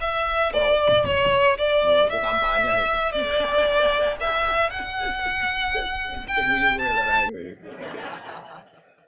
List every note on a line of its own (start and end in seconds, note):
0.00 0.52 E5
0.53 1.05 D5
1.05 1.57 C#5
1.57 2.09 D5
2.09 3.11 E5
3.11 4.16 D5
4.20 4.70 E5
4.70 6.26 F#5
6.28 6.78 G5
6.78 7.29 A5